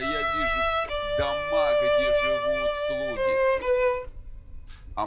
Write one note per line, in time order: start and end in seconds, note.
0.00 0.87 E5
0.89 3.16 D5
3.16 3.59 C5
3.61 4.04 B4